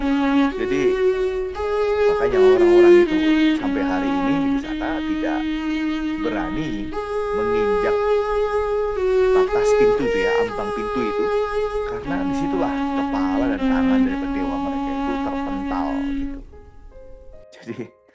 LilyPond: \new Staff \with { instrumentName = "viola" } { \time 4/4 \tempo 4 = 117 cis'4 fis'2 gis'4~ | gis'8 fis'8 f'4 dis'4 cis'4~ | cis'4 dis'2.~ | dis'4. gis'2~ gis'8~ |
gis'4. fis'4 gis'4 ais'8~ | ais'8 gis'2. cis'8~ | cis'2~ cis'8 c'4 cis'8~ | cis'1 | }